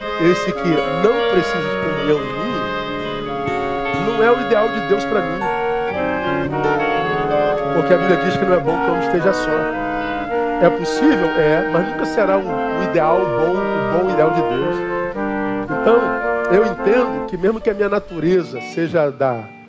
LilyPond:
<<
  \new Staff \with { instrumentName = "flute" } { \time 4/4 \tempo 4 = 111 dis''4 f''2 dis''4~ | dis''2 f''2~ | f''2 fis''4 gis''4 | fis''8 f''8 fis''4 f''2 |
fis''8 f''8 dis''4 f''2 | g''2. f''8 dis''8 | d''4 dis''4 f''4 c''4 | ais'4 c''4 d''4 c''4 | }
  \new Staff \with { instrumentName = "oboe" } { \time 4/4 c''4 cis''2. | c''2 cis''2~ | cis''2. c''4 | ais'8 cis''4 c''8 cis''2 |
ais'8 gis'8 fis'4 b'4 ais'4~ | ais'2. c''4 | ais'2. a'4 | g'4 f'2. | }
  \new Staff \with { instrumentName = "clarinet" } { \time 4/4 gis'2 ais'2 | gis'1~ | gis'2 ais'4 dis'8 f'8 | fis'8 ais'8 gis'2. |
cis'4 dis'2 d'4 | dis'2~ dis'8 d'8 c'4 | f'4 g'4 f'2 | d'4 c'4 ais4 c'4 | }
  \new Staff \with { instrumentName = "bassoon" } { \time 4/4 gis4 cis'8 c'8 ais8 gis8 fis4 | gis2 cis2~ | cis4 cis'8 c'8 ais4 c'8 cis'8 | dis'4 gis4 cis'2 |
ais4 b8 ais8 gis4 ais4 | dis2 dis'4 a4 | ais4 g4 d8 dis8 f4 | g4 a4 ais4 a4 | }
>>